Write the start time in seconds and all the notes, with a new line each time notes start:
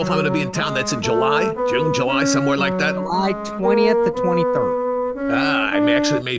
0.00 F#3
0.54 G#3
1.02 A3
1.55 B3
2.05 C#4
2.57 F#3
3.12 G#3
3.61 A#3
4.12 B3
5.14 C#4
5.70 D4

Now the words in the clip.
if I'm going to be in town. That's in July, June, July, somewhere like that. July 20th to 23rd. Ah, I may actually may